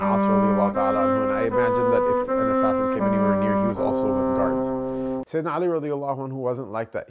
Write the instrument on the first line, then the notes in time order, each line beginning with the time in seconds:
bassoon
0.00 G3
0.73 C4
1.50 B3
2.27 C4
2.98 G3
3.75 C3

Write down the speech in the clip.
As ta'ala anhu. And I imagine that if an assassin came anywhere near, he was also with guards. Sayyidina Ali radiallahu anhu wasn't like that.